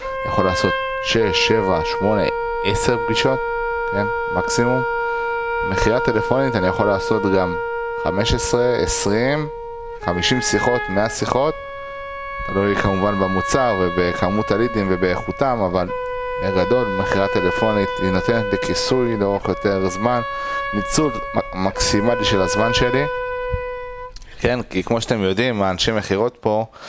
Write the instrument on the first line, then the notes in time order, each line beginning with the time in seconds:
oboe
0.00 C5
1.19 A#4
10.00 G#4
11.19 C#5
15.87 B4
19.42 C#5
21.74 B4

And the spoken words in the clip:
אני יכול לעשות שש, שבע, שמונה, עשר פגישות, כן, מקסימום. מכירה טלפונית אני יכול לעשות גם 15, 20, 50 שיחות, 100 שיחות, תלוי כמובן במוצר ובכמות הלידים ובאיכותם, אבל בגדול, מכירה טלפונית היא נותנת לי כיסוי לאורך יותר זמן, ניצול מקסימלי של הזמן שלי. כן, כי כמו שאתם יודעים, האנשי מכירות פה,